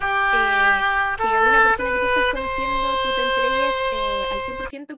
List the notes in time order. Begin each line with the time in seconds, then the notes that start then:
0.00 G4
1.18 A4
1.78 B4
2.35 C5